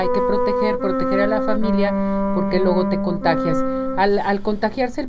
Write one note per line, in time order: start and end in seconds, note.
0.00 0.78 B3
0.78 1.59 C4
1.60 3.19 G3
3.19 4.00 C4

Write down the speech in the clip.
hay que proteger, proteger a la familia porque luego te contagias. Al, al contagiarse el